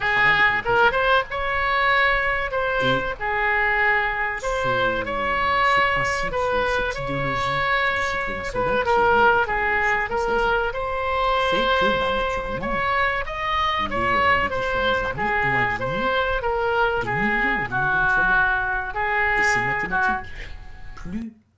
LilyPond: \new Staff \with { instrumentName = "oboe" } { \time 4/4 \tempo 4 = 95 gis'4 ais'8 c''8 cis''2 | c''4 gis'2 c''4 | cis''2 b'4 cis''4~ | cis''4. b'8 ais'4 gis'4 |
ais'4 c''2. | cis''4 dis''4 cis''4 c''4 | gis'4 c''4 ais'4 gis'4 | fis'2 gis'4. fis'8 | }